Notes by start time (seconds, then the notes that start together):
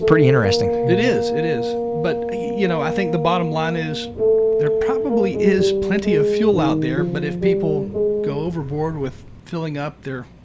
0.00 A3
0.41 A#3
4.17 A3
5.09 A#3
5.33 G#3
5.58 G3
6.03 G#3
6.52 D#3
6.95 F3
7.41 G3
7.93 G#3